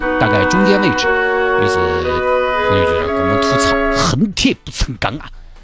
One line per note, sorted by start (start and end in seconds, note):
0.00 1.01 B3
0.00 1.01 D#4
0.00 2.02 F#4
0.00 1.03 B4
1.01 2.03 A#3
1.01 2.53 F#4
1.01 2.03 C#5
2.03 3.04 B3
2.03 3.05 B4
2.03 3.05 D#5
2.53 4.06 G#4
3.04 4.05 C#4
3.04 4.06 C#5
3.04 4.06 E5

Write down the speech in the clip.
大概中间位置，于是朋友就在跟我们吐槽：“恨铁不成钢啊！”